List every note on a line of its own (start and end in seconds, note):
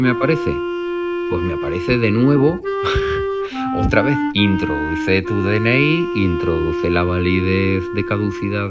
0.02 2.62 F4
2.62 3.49 G4
3.50 3.89 C4
3.89 4.33 D4
4.34 5.21 D#4
5.22 8.68 F4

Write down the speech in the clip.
me aparece? Pues me aparece de nuevo Otra vez, introduce tu DNI, introduce la validez de caducidad